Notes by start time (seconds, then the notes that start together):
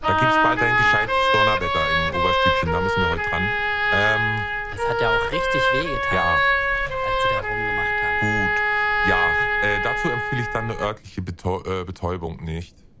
0.02 D#4
0.56 G#4
1.07 C5
1.60 C#5
2.12 C5
2.65 A#4
3.16 G#4
4.78 A#4
5.31 C5
5.84 C#5
6.89 C5
7.42 G#4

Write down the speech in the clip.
Da gibt's bald ein gescheites Donnerwetter im Oberstübchen. Da müssen wir heute dran. Ähm, Das hat ja auch richtig wehgetan, ja, als Sie da rumgemacht haben. gut. Ja, äh, dazu empfehle ich dann eine örtliche äh, Betäubung nicht.